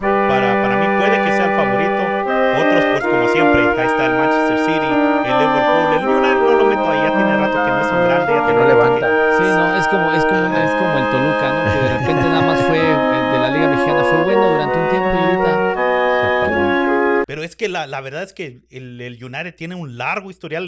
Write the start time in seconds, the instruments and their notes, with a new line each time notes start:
0.00 bassoon G3, saxophone G4, clarinet B4, trumpet D5
2.24 bassoon C4, clarinet C5, trumpet D#5
2.60 bassoon D4
3.00 bassoon D#4, saxophone F4, clarinet A#4, trumpet F5
3.37 bassoon D4
3.72 bassoon D#4, saxophone D#4, trumpet G5
4.88 bassoon D4
5.22 bassoon C4, saxophone D4, clarinet D5
5.65 bassoon B3
6.00 bassoon C4, saxophone D#4, clarinet G4
6.39 bassoon A#3
6.74 bassoon G#3, clarinet C5
7.12 bassoon G3
7.51 bassoon G#3, trumpet F5
7.89 bassoon F3
8.25 bassoon A#3, saxophone D4, clarinet A#4
8.99 bassoon D#3, saxophone D#4, trumpet G5
10.50 bassoon G#3, clarinet C5, trumpet G#5
12.01 bassoon C#4, saxophone F4, clarinet C#5
12.74 bassoon C4, saxophone D#4, clarinet D#5
13.48 bassoon C#4, saxophone F4, clarinet C#5
13.87 bassoon B3
14.26 bassoon A#3, saxophone F#4, trumpet A#5
14.60 bassoon G#3
14.66 clarinet B4
15.00 bassoon F#3, clarinet C#5
15.38 clarinet A#4
15.74 bassoon B3, clarinet D#5, trumpet G#5
16.50 bassoon C#4, saxophone F4, clarinet C#5
16.87 clarinet G#4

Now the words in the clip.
para, para mí puede que sea el favorito, otros, pues como siempre, ahí está el Manchester City, el Liverpool, el United no lo meto ahí, ya tiene rato que no es un grande, ya que no levanta. Sí, no, es como es como es como el Toluca, ¿no? Que de repente nada más fue eh, de la Liga Mexicana fue bueno durante un tiempo y ahorita se apagó. Pero es que la, la, verdad es que el, el, United tiene un largo historial